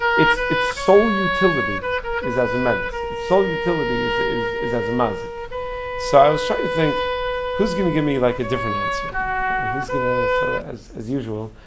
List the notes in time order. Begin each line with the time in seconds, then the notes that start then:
0.00 A#4
0.36 B4
0.76 C#5
1.82 B4
2.03 A#4
2.21 B4
2.92 A#4
5.50 B4
8.42 C#5
9.12 F#4
9.88 B4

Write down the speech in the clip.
its its sole utility is as a menace. Its sole utility is, is, is as a mazik. So I was trying to think, who's going to give me like a different answer? Who's going to, so as, as usual,